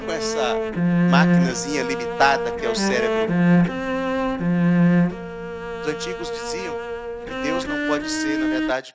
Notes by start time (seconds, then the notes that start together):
0.00 A3
0.75 F3
1.50 A#3
2.59 A3
2.76 G3
2.93 A3
3.28 F3
3.67 C4
4.39 F3
5.10 A#3
7.29 C4
7.65 D4
8.00 D#4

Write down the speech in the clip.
com essa maquinazinha limitada que é o cérebro humano. Os antigos diziam que Deus não pode ser, na verdade,